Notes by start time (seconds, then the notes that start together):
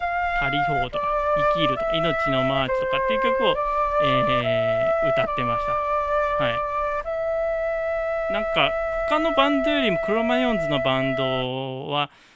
0.00 F5
0.92 D5
1.76 E5
2.67 C5
3.54 D5
4.42 E5
5.26 D5
7.03 E5